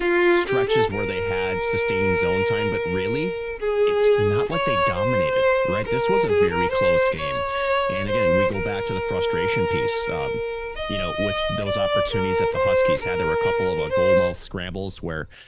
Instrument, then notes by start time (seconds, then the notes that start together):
violin
0.00 F4
0.47 G4
0.67 A4
0.90 A#4
3.59 G#4
4.51 C#5
4.95 C5
5.86 A#4
6.28 G#4
6.50 A#4
6.69 C5
7.17 C#5
8.06 C5
8.52 A#4
10.75 D#5
11.65 D5
12.10 A#4
12.53 C5
13.00 A#4
13.89 C5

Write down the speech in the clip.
stretches where they had sustained zone time, but really it's not like they dominated, right? This was a very close game. And again, we go back to the frustration piece. Um, you know, with those opportunities that the Huskies had, there were a couple of uh, goal mouth scrambles where,